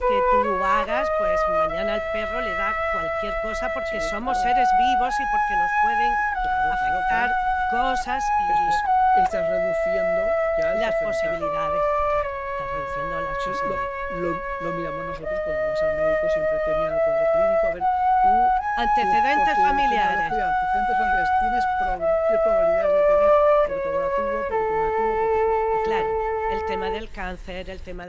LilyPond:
\new Staff \with { instrumentName = "flute" } { \time 4/4 \tempo 4 = 71 b'8 cis''8 dis''4 e''2~ | e''4 fis''4 gis''4. fis''8~ | fis''4. gis''4 fis''8 e''4~ | e''4. d''4 cis''4.~ |
cis''2 dis''2 | e''4 fis''4 gis''2 | fis''2 e''4 d''4 | cis''4 a'2. | }